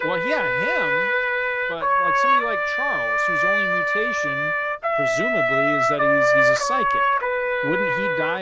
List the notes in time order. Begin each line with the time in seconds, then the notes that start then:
0.00 B4
1.80 C#5
2.40 D5
4.83 E5
5.98 D5
6.59 C#5
7.21 B4